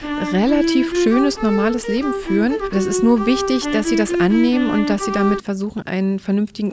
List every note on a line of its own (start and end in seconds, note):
0.01 0.47 D4
0.47 0.91 E4
0.91 1.10 F4
1.10 1.32 G4
1.36 1.81 A4
1.83 2.00 A#4
2.00 2.23 G4
2.26 2.48 E4
2.49 2.59 A4
2.59 2.71 G4
2.71 3.16 F#4
3.16 3.61 G4
3.61 3.84 D4
3.84 4.06 E4
4.07 4.29 F4
4.29 4.51 E4
4.51 4.96 D4
4.98 5.40 G4